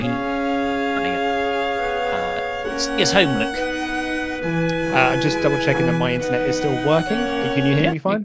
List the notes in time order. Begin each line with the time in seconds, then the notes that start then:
0.00 C#4 G#4 C#5 F5
1.76 B3
2.64 A#3 C#4 F#5
3.53 B3 D#4 B4
4.42 E3 E4 G#5
4.88 F#3
5.30 G#3
5.77 E3
6.19 B3 D#4 F#5
7.06 A#3 C#4 C#5